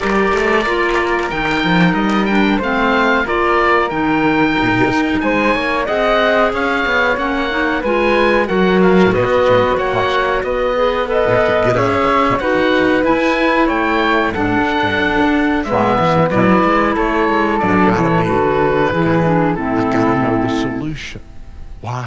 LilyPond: <<
  \new Staff \with { instrumentName = "oboe" } { \time 4/4 \tempo 4 = 92 d''2 g''4 dis''8 g''8 | f''4 d''4 g''2 | gis''4 fis''4 f''4 fis''4 | gis''4 fis''8 f''8 dis''4 fis''4 |
dis''4 b'4 e''4 fis''4 | gis''4 g''4 fis''2 | e''4 d''4 cis''4 d''8 cis''8 | b'2 a'2 | }
  \new Staff \with { instrumentName = "flute" } { \time 4/4 ais'1 | c''4 ais'2. | c''8 cis''8 dis''4 cis''2 | b'4 ais'4 b'4 cis''4 |
b'4 dis''4 cis''4 b'4~ | b'4 cis''4 a'2 | b'2 a'2~ | a'4 gis'4 e'2 | }
  \new Staff \with { instrumentName = "clarinet" } { \time 4/4 g'4 f'4 dis'4. d'8 | c'4 f'4 dis'2~ | dis'4 gis'2 cis'8 dis'8 | f'4 fis'2.~ |
fis'8 gis'8 a'4 gis'4 fis'4 | e'2 d'2 | b4 e'2 d'8 e'8 | fis'4 e'8 d'8 c'2 | }
  \new Staff \with { instrumentName = "cello" } { \time 4/4 g8 a8 ais4 dis8 f8 g4 | a4 ais4 dis4 dis'4 | gis8 ais8 c'4 cis'8 b8 ais4 | gis4 fis4 b4 ais4 |
b2 cis'4 dis'4 | e'4 a4 d'2 | gis8 e8 fis8 gis8 a8 gis8 fis8 e8 | d4 e4 a,2 | }
>>